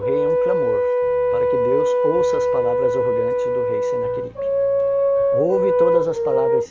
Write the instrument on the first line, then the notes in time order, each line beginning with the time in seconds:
horn
0.00 B4
4.35 C#5
5.49 B4
6.08 A#4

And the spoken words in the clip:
rei é um clamor, para que Deus ouça as palavras arrogantes do rei Senaqueribe. Ouve todas as palavras de